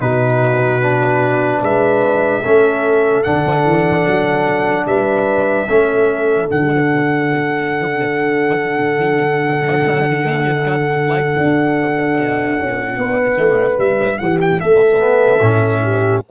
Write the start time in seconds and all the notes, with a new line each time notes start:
0.00 B2 D#4 F#4 B4
0.81 D4
1.62 G#3 B4 E5
2.41 A3 C#4 A4
3.23 D3 D4 F#5
3.64 E3
4.06 F#3
4.86 G3 B4 E5
5.68 A3 C#4 A4
6.49 D3 D4 F#5
11.37 D4
12.59 C#4
12.97 B3 B4
13.38 A3
13.78 G3 E5
14.18 E3 G4 F#5
14.40 G5
14.60 A3 A4 E5
14.99 B3
15.41 A2 C#4
15.83 G4